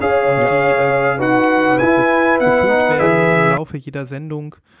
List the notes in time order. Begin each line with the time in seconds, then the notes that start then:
0.00 C#4 G#4 C#5 F5
1.17 D#4 F#4 B4 F#5
1.78 E4 G#5
2.40 B3 F#5
2.67 D#4
2.98 E3 G#4 E5